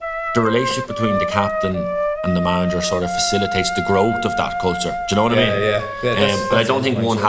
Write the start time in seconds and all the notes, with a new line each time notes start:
0.00 E5
0.43 C5
0.87 D5
1.29 D#5
1.73 D5
2.15 D#5
3.00 F5
5.36 D#5
5.78 C#5
6.21 C5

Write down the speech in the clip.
the relationship between the captain and the manager sort of facilitates the growth of that culture. Do you know what I mean? yeah. Yeah, that's- um, but I don't think one yeah.